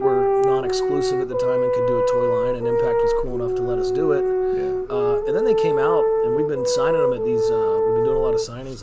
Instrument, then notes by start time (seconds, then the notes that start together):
horn
0.00 G4
0.62 F#4
1.30 B4
2.60 A#4
3.29 F#4
4.89 G#4
5.21 A4
6.53 B4
7.16 A4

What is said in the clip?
were non-exclusive at the time and could do a toy line, and Impact was cool enough to let us do it. Yeah. Uh, and then they came out, and we've been signing them at these. Uh, we've been doing a lot of signings